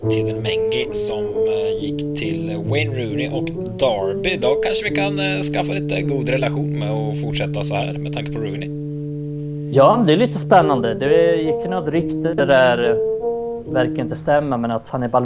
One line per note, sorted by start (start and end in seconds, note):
0.02 0.44 A2
0.44 0.88 A3
0.88 1.32 G#3
1.34 1.78 A3
1.78 2.21 D3
2.21 2.64 E3
2.64 3.08 A2
3.09 3.31 D3
3.31 3.54 E3
3.55 3.99 F#3
3.99 4.41 G3
4.41 4.85 A3
4.87 10.58 D3
10.58 11.02 G3
11.04 11.45 A3
11.45 11.89 A#3
11.94 12.36 D#3
12.36 12.81 F3
12.82 13.20 A3
13.20 13.64 A#3
13.67 14.11 D#3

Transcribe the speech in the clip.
Teden Mengi som eh, gick till Wayne Rooney och Darby. Då kanske vi kan eh, skaffa lite god relation med och fortsätta så här med tanke på Rooney. Ja, det är lite spännande. Det gick något rykte där, eh, verkar inte stämma, men att Hannibal